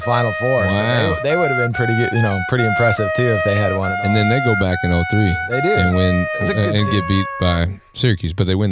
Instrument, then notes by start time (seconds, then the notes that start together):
trumpet
0.00 D#5
1.28 F5
1.72 F#5
2.13 G#5
2.30 F#5
2.56 F5
2.97 D#5
3.82 F5
4.68 F#5
5.51 F5
5.91 D#5
6.77 C#5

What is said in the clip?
final four. So Wow. they, they would have been pretty good, you know pretty impressive too if they had won it all. And then they go back in oh 03. They do. And win It's a good and team. get beat by Syracuse, but they win